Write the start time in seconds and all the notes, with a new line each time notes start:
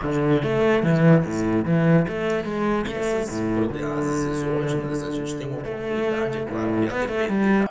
0.02 D3
0.42 A3
0.83 E3
1.25 A2
1.65 E3
2.08 A3
2.44 G#3
2.86 A3
3.30 A2
3.69 D3
5.64 A3
6.50 A2
6.90 B3
7.08 A3
7.29 G3